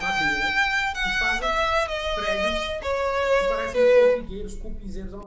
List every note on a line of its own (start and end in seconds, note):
0.00 0.94 G5
0.94 1.41 F#5
1.41 1.87 E5
1.87 2.81 D#5
2.82 3.73 C#5
3.73 4.20 B4